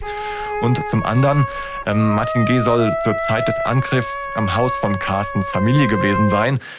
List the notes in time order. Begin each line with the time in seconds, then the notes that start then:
0.01 G#4
0.92 C#5
1.86 D#5
2.77 E5
3.68 C#5
5.53 C5